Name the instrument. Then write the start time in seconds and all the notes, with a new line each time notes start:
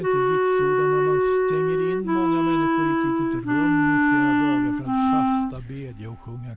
clarinet
0.00 F#4
2.04 E4
3.44 D4
4.82 C4